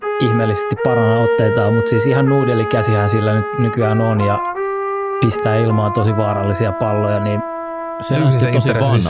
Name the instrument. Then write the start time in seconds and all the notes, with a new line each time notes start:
trombone
0.02 G#4
0.77 A#4
2.26 G#4
3.79 G4
4.19 F4
4.55 G4
5.31 G#4
5.68 F4
6.06 E4